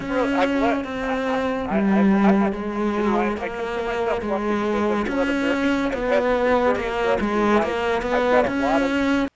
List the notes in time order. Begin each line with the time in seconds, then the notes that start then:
0.00 C#4
0.84 C4
1.70 G3
2.52 G#3
3.37 A#3
4.21 G#3
5.07 C#4
5.93 B3
6.75 A#3
7.20 G#3
7.62 A#3
8.02 B3
8.47 C#4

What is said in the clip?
I've re- I've let I, I I've I've had, you know I, I consider myself lucky because I've led a very I've had a very interesting life. I've met a lot of,